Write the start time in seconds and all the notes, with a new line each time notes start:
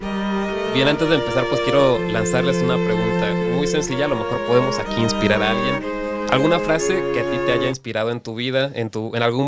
0.00 G3 G4 A#4 D#5
0.50 A3
0.97 A#3 F4 D5
1.93 F3 A4 C5
3.88 A#3 A#4 C#5
4.36 G#3
4.84 G3 D#4 D#5
5.32 C#5
5.80 G#3 G#4 C5
6.76 C#3 F4 C#5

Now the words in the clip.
Bien, antes de empezar, pues quiero lanzarles una pregunta muy sencilla. A lo mejor podemos aquí inspirar a alguien. ¿Alguna frase que a ti te haya inspirado en tu vida, en, tu, en algún